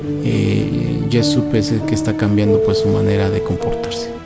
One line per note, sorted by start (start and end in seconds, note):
0.00 1.18 D3
1.18 1.78 D4
1.80 2.40 D#4
2.44 3.59 A3
3.59 4.18 A#3